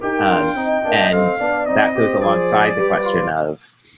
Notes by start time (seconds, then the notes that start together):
0.00 D#4 G4 A#4 G5
0.29 D4 F4
0.54 C4 D#4 D#5
0.83 A#3 D4
1.10 A3 C4 F5
1.38 B3 D4 D5
1.65 C4 D#4 D#5
1.95 G4 C5
2.20 F3 G#4 D5
2.75 G3 G4 B4
3.03 F4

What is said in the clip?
Um, and that goes alongside the question of